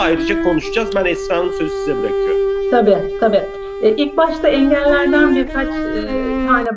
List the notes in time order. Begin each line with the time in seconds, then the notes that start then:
0.00 E4
0.61 G4
4.24 D#4
4.85 F4
5.47 D#4
6.06 C4